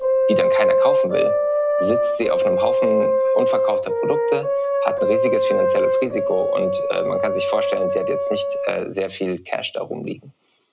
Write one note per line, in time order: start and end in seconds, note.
0.00 1.10 C5
1.10 2.21 D5
2.22 3.86 C5
3.86 4.42 A#4
4.42 4.97 C#5
4.97 6.09 C5
6.09 8.87 C#5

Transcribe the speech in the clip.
die dann keiner kaufen will, sitzt sie auf einem Haufen unverkaufter Produkte, hat ein riesiges finanzielles Risiko und äh, man kann sich vorstellen, sie hat jetzt nicht äh, sehr viel Cash darum liegen.